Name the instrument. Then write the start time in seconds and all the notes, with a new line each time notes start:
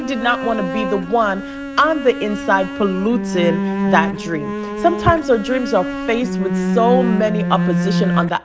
cello
0.00 C4
1.03 C#4
3.10 G3
4.14 G#3
5.18 C#4
6.22 F#3
7.24 F3